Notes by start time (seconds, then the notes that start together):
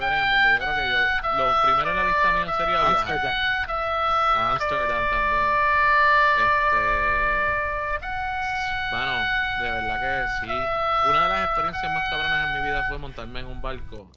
0.00 G5
0.60 F#5
1.23 E5
1.84 D5
2.46 E5
3.05 F#5
3.67 E5
4.59 D5
8.01 F#5
10.47 E5
11.72 F#5